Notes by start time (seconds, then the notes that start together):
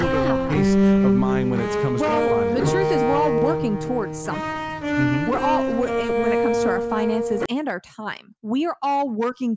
0.00 C4
0.53 G3
1.59 G#3
2.08 A#3
2.62 D#3
4.31 D#4
4.81 D4
5.36 C4
5.85 A#3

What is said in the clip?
little bit more peace of mind when it comes well, to our finances. The truth is, we're all working towards something. Mm-hmm. We're all, when it comes to our finances and our time, we are all working